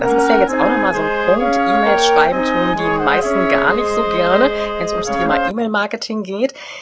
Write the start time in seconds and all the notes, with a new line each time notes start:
0.00 A#3 C#4 A#4 F#5
0.45 C4 D#4 G#4 G#5
0.90 G#3 G#4 C5
1.38 C#4 C#5 F5
1.83 A#3 A#4 G5
2.30 C4 D#4 D#5 G#5
2.73 G#3 G#4 C#5
2.98 C5 F#5
3.20 C#4 C#5 E5
3.67 G#3 C5 D#5
5.04 C#3 C#5 F5
5.29 C5